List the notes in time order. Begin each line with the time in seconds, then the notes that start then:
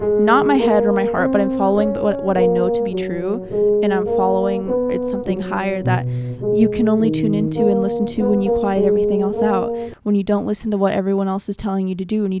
0.00 G#3
0.59 A#3
1.16 C4
1.75 C#4
2.35 A#3
2.91 F#3
3.51 G#3
4.06 A#3
4.67 B3
5.26 F#3
5.84 B2
6.41 G#3
6.99 D#3
7.55 A#3
8.19 B3
8.45 A#3
8.75 G#3
9.33 A#3